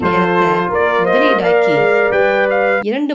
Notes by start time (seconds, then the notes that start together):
0.00 F3 F4 A4 C5
0.69 A#3 A#4 D5
1.04 C5 D#5
1.40 A#4 D5 F5
1.75 G#3
2.11 G3 B4 G5
2.49 F5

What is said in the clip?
நேரத்தை முதலீடாக்கி இரண்டு